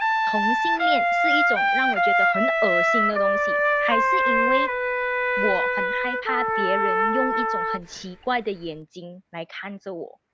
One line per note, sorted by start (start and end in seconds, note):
0.00 0.78 A5
0.79 1.55 F5
1.55 1.94 G5
1.95 2.33 F5
2.33 3.11 E5
3.14 3.90 D5
3.90 4.67 C5
4.67 6.22 B4
6.25 7.81 A4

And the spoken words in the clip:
同性恋是一种让我觉得很恶心的东西，还是因为我很害怕别人用一种很奇怪的眼睛来看着我？